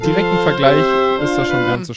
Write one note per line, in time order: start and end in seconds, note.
0.00 0.59 F3
0.00 0.58 A4
0.00 1.48 C5
0.00 0.60 F5
0.59 1.17 C4
0.59 1.19 G4
0.59 1.19 E5
1.17 1.75 D4
1.17 1.75 F4
1.17 1.75 F5
1.48 1.75 B4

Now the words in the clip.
direkten Vergleich ist da schon ein mhm. ganzes